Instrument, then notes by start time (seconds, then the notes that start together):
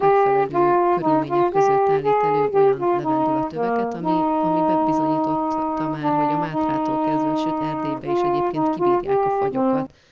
saxophone
0.00 G4
0.50 F4
1.00 D#4
1.27 F4
1.51 G4
2.01 G#4
2.50 G4
2.76 F4
3.01 D#4
3.51 A#3
4.00 D#4
5.99 D4
6.49 D#4
8.02 F4
8.52 D#4
8.77 F4
9.03 G4
9.50 C4